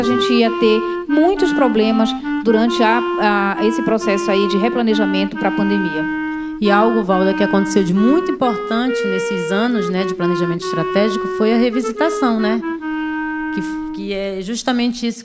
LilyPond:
\new Staff \with { instrumentName = "clarinet" } { \time 4/4 \tempo 4 = 136 g'4 f'4. dis'8 d'4 | c'4 d'8 dis'8 f'2 | e'4 f'2 d'4 | dis'2. f'4 |
dis'2 fis'4 gis'4 | ais'2 gis'8 fis'8 f'4 | fis'2~ fis'8 gis'16 a'16 gis'4 | fis'8 e'8 dis'2. | }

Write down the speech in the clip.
a gente ia ter muitos problemas durante a, a, esse processo aí de replanejamento para a pandemia. E algo, Valda, que aconteceu de muito importante nesses anos né, de planejamento estratégico foi a revisitação, né? Que, que é justamente isso